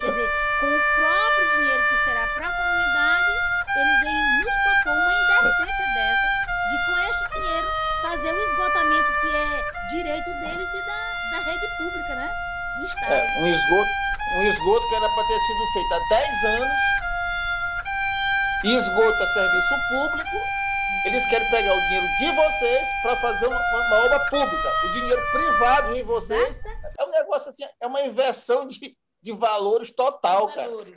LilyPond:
\new Staff \with { instrumentName = "oboe" } { \time 4/4 \tempo 4 = 74 d''2. f''4~ | f''8 g''8 gis''8 g''8 f''4 g''4 | f''4 dis''4 d''2 | f''1 |
g''4. gis''8 ais''2 | gis''8 g''8 f''4 g''4 f''4~ | f''4 g''2.~ | g''4 f''4 dis''4 d''4 | }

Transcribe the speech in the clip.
Quer dizer, com o próprio dinheiro que será para a comunidade, eles vêm nos propor uma indecência dessa, de com este dinheiro fazer o esgotamento que é direito deles e da, da rede pública, né? Do Estado. É, um, esgoto, um esgoto que era para ter sido feito há 10 anos, esgoto é serviço público, eles querem pegar o dinheiro de vocês para fazer uma, uma, obra pública. O dinheiro privado de vocês é um negócio assim, é uma inversão de, de valores total, de valores.